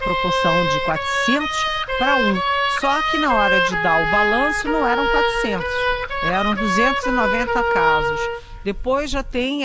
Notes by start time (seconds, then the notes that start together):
0.00 C5
0.94 C#5
1.38 D#5
1.87 C5
2.33 C#5
2.81 D#5
3.28 C5
3.71 G#4
4.65 A#4
5.58 B4
6.09 C#5
6.32 D#5
6.55 C#5
7.02 B4
7.47 A#4